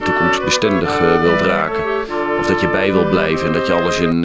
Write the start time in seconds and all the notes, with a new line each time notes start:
0.00 D4 F#4 A4 D5
0.20 C#4
0.39 B3 B4
0.62 G4 C#5 E5
0.82 D3 A4 D5 F#5
1.22 G3 B4 E5
1.65 A3 A4 C#5
1.84 G4
2.06 D3 F4 A4 D5
2.87 G3 G4 B4
3.30 C4 C5 D#5
3.72 G#4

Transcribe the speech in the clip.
toekomstbestendig uh, wilt raken. Of dat je bij wil blijven en dat je alles in,